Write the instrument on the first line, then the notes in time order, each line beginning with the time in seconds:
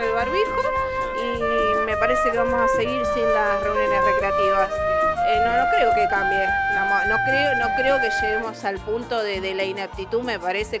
flute
0.00 C5
1.40 D5
1.87 D#5
2.35 C5
2.83 D5
3.74 C5
4.20 D5
4.67 D#5
5.15 F5
6.08 G5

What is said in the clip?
el barbijo y me parece que vamos a seguir sin las reuniones recreativas. Eh, no, no creo que cambie. Mo- No creo, no creo que lleguemos al punto de, de la ineptitud, me parece,